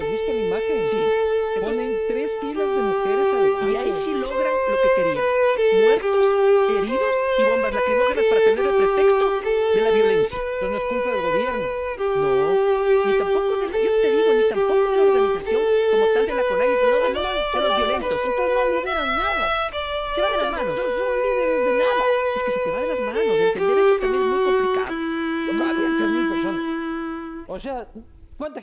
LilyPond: \new Staff \with { instrumentName = "violin" } { \time 4/4 \tempo 4 = 70 a'2. g'4~ | g'4 c''4 b'8 a'8 g'4 | c''4 b'8 a'8 g'4 a'4 | b'2 g'2 |
a'4 g'4 a'4 b'4 | d''4 b'4 e''4 d''4 | b'2. a'8 g'8 | fis'4 e'2. | }